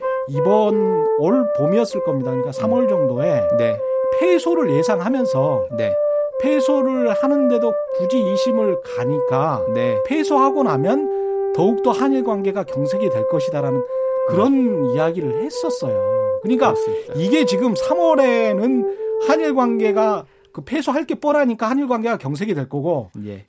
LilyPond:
\new Staff \with { instrumentName = "horn" } { \time 4/4 \tempo 4 = 95 c''8 b'8 a'4 d''4 c''8 b'8 | c''4 d''4 c''4 b'4 | c''4 d''4 c''4 d''4~ | d''8 c''4. b'4 c''4 |
g'1 | c''4. b'8 c''4 b'4 | a'8 b'8 c''4 a'4 b'4 | c''4. g'8 a'4 g'4 | }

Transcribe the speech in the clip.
이번 올 봄이었을 겁니다. 그러니까 3월 음. 정도에 네. 폐소를 예상하면서 네. 폐소를 하는데도 굳이 2심을 가니까 네. 폐소하고 나면 더욱더 한일 관계가 경색이 될 것이다라는 그런 음. 이야기를 했었어요. 그러니까 그렇습니다. 이게 지금 3월에는 한일 관계가 그 패소할 게 뻔하니까 한일 관계가 경색이 될 거고 예.